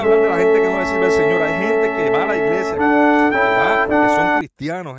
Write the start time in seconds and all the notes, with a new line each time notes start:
0.00 A3 C#4 A4 E5
2.76 D4 F#5
3.31 C#4 E4 G5
3.88 D4 F#5